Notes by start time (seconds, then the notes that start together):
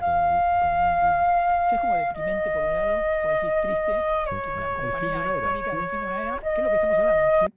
0.00 F5
2.14 D#5
4.26 C#5
6.42 D#5